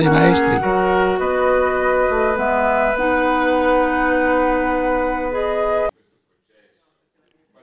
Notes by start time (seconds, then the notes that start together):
0.00 A#3 C#4 F#4 F#5
0.30 G#4
0.58 F#3 F#4 A#4
1.19 B3 B4 D#5
2.09 A3
2.34 G#3 B3 E5
2.94 B3 D#4 F#5
5.31 G#4 D#5